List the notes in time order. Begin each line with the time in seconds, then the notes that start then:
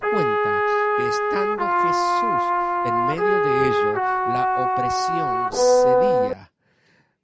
0.02 G#4
1.58 F4
3.16 G#4
3.95 F#4
5.54 B3